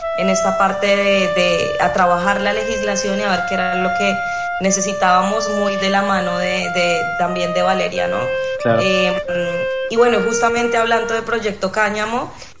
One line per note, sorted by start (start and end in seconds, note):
0.00 0.65 E5
0.65 1.97 D5
1.99 3.31 C5
3.31 4.63 F5
4.65 6.61 D5
6.61 7.24 F5
7.24 7.90 D#5
7.92 8.58 C5
8.58 9.24 D5
9.25 9.91 C5
9.93 11.25 A#4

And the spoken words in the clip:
en esta parte de, de a trabajar la legislación y a ver qué era lo que necesitábamos muy de la mano de, de también de Valeria, ¿no? Claro. Eh, y bueno, justamente hablando de Proyecto Cáñamo,